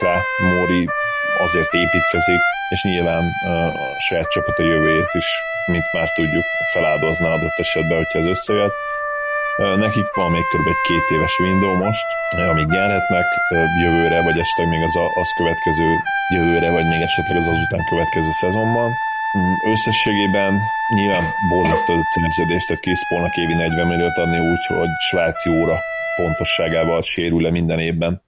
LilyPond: \new Staff \with { instrumentName = "trumpet" } { \time 4/4 \tempo 4 = 71 c''4 d''4 e''8 f''8 g''4~ | g''4 d''4 e''2~ | e''2 d''2 | c''2 e''4 f''4 |
g''4 a''2 g''4~ | g''4 a''2.~ | a''2. gis''4 | fis''2 e''2 | }